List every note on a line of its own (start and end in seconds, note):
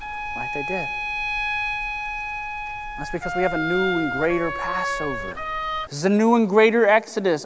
0.00 3.21 G#5
3.21 4.27 F5
4.27 5.34 C#5
5.35 5.87 D#5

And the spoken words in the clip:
like they did. That's because we have a new and greater Passover. This is a new and greater Exodus.